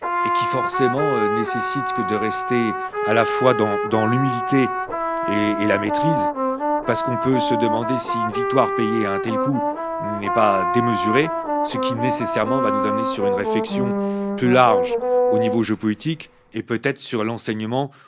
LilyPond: \new Staff \with { instrumentName = "trombone" } { \time 4/4 \tempo 4 = 123 f'4. fis'8 gis'4 fis'4~ | fis'2 gis'2 | fis'2 e'2 | d'4 c'8 d'8 e'4 d'4 |
e'8 f'8 g'2 c'8 d'8 | e'4 f'2 e'8 d'8 | c'8 d'8 e'8 c'4. b8 a8 | g4. fis8 b8 ais16 b4~ b16 | }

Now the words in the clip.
et qui forcément nécessite que de rester à la fois dans, l'humilité et, la maîtrise, parce qu'on peut se demander si une victoire payée à un tel coup n'est pas démesurée, ce qui nécessairement va nous amener sur une réflexion plus large au niveau géopolitique et peut-être sur l'enseignement